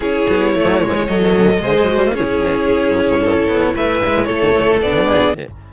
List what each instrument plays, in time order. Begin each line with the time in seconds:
0.00 cello C#4, viola E4, violin G#4 C#5
0.28 cello B3
0.52 cello A3, violin C#5
0.81 cello G#3
1.07 cello F#3, viola A4, violin D#5
1.57 cello G#3, viola G#4, violin C5
1.87 viola F#4
2.14 cello C#4, viola E4, violin G#4 C#5
3.20 violin A4
3.48 cello B3
3.75 cello A3, violin B4 E5
4.03 cello G#3
4.24 cello A3, violin A4 C#5
4.81 cello B3, viola D4, violin D5
5.09 violin G#4